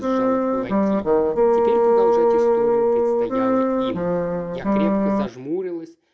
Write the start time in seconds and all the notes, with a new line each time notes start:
0.00 C4
0.69 G3
1.03 D#3
1.34 A#3
3.28 C4
3.93 F3
4.63 G3